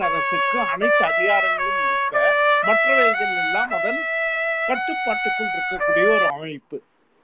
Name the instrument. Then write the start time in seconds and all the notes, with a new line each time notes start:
trumpet
0.00 C#5
0.81 D5
1.06 E5
1.58 C#5
2.13 D5
2.63 E5
3.14 F#5
3.70 E5
4.74 F#5
5.79 D5